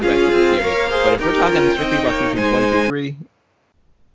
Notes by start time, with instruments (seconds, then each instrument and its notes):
0.00 cello C#4, viola F4, violin G#4 F5
0.32 cello C4
0.60 cello A#3, viola A#4, violin C#5
0.88 viola G#4, violin C5
1.18 cello D#4, viola G4, violin A#4 G5
1.48 cello C#4, viola F4
1.75 cello C4, viola D#4, violin D#5
2.06 cello A#3, violin C#5
2.35 cello G#3, violin C5 G#5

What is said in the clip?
the rest of the series. But if we're talking strictly about seasons one through three,